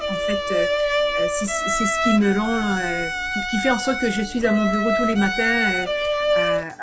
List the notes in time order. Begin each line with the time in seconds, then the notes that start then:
0.00 D5
1.47 E5
2.21 F#5
4.43 E5
5.15 F#5
5.86 D5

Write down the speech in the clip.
En fait, euh, euh, c'est ce qui me rend, euh, qui, qui, fait en sorte que je suis à mon bureau tous les matins euh, à,